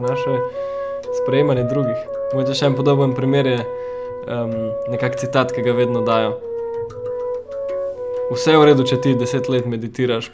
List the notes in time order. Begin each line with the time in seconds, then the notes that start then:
0.00 B4
0.51 C#5
1.04 B4
1.53 D#5
2.05 C#5
2.55 B4
4.36 C#5
5.38 B4
6.40 A#4
6.92 B4
7.45 C#5
7.94 B4